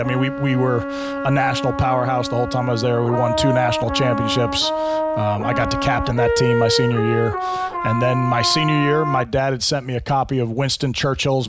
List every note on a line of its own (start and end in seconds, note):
0.00 3.08 C#4
3.11 3.86 D#4
3.86 4.61 C#4
4.61 5.38 D#4
5.41 6.16 C#4
6.16 6.93 A#4
6.94 7.33 G#4
7.33 7.71 F#4
7.72 9.25 F4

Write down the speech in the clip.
I mean, we we were a national powerhouse the whole time I was there. We won two national championships. Um, I got to captain that team my senior year, and then my senior year, my dad had sent me a copy of Winston Churchill's